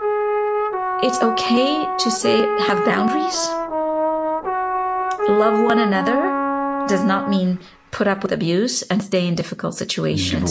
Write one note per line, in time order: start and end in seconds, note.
0.00 0.72 G#4
0.72 2.20 F#4
2.23 2.96 G#4
2.96 3.33 F#4
3.33 3.69 E4
3.69 4.43 D#4
4.44 5.18 F#4
5.18 5.92 G#4
5.94 7.42 C#4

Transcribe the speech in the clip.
it's okay to say, have boundaries. Love one another does not mean put up with abuse and stay in difficult situations.